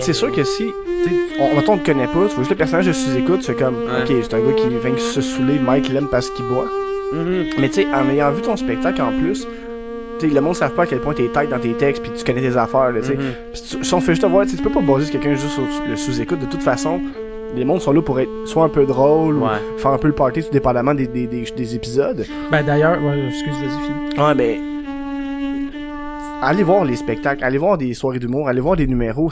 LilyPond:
\new Staff \with { instrumentName = "viola" } { \time 4/4 \tempo 4 = 70 g'4 f'8 dis'8 d'4 c'4 | ais4 a8 ais8 c'4 g'4~ | g'8 dis'8 d'8 ais8 c'4 ais4~ | ais1 |
c'4 cis'8 d'4. cis'4 | a1~ | a2 d'2~ | d'4 cis'4 d'2 | }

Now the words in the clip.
C'est sûr que si, tu sais, on, mettons, on te connaît pas, tu vois juste le personnage de sous-écoute, tu fais comme, Ouais. ok, c'est un gars qui vient se saouler, Mike l'aime parce qu'il boit. Mhm. Mais tu sais, en ayant vu ton spectacle en plus, tu sais, le monde ne savent pas à quel point t'es tight dans tes textes puis tu connais tes affaires, là, tu sais. Puis tu- Si on fait juste voir, tu sais, tu peux pas baser sur quelqu'un juste sur le sous-écoute. De toute façon, les mondes sont là pour être soit un peu drôle Ouais. ou faire un peu le party tout dépendamment des, des, des, des épisodes. Ben d'ailleurs, ouais, excuse, vas-y, fini. Ouais, mais allez voir les spectacles, allez voir des soirées d'humour, allez voir des numéros.